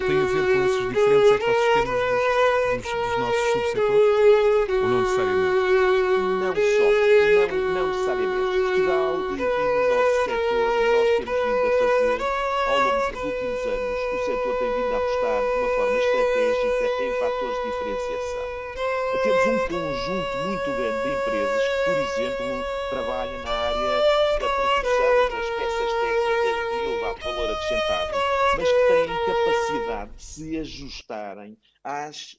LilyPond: \new Staff \with { instrumentName = "violin" } { \time 4/4 \tempo 4 = 64 fis'4 gis'8 ais'8 b'4 ais'4 | gis'4 fis'2 gis'4 | fis'2 b'4 ais'4 | b'4 cis''4 b'2~ |
b'1 | c''4 cis''2.~ | cis''4 d''4 cis''8 b'8 ais'4~ | ais'4 dis''4 cis''8 b'8 ais'4 | }